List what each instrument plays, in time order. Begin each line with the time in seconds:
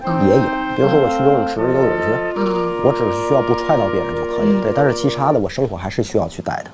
0.00 bassoon C4, clarinet D#4, oboe C5, flute G5
0.77 bassoon A3, clarinet C4, flute F5
1.55 bassoon F3, clarinet F4, oboe A4, flute D#5
2.34 bassoon A#3, oboe A#4, flute D5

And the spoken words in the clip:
也有。比如说我去游泳池游泳去，嗯，我只是需要不踹到别人就可以了。对，但是其他的我生活还是需要去带的。